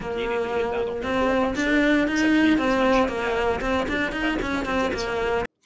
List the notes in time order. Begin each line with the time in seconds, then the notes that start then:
0.00 A#3
1.03 C4
1.55 D4
2.07 D#4
2.57 C4
3.08 A#3
3.61 C4
3.88 D4
4.12 D#4
4.42 C#4
4.65 C4
4.93 A#3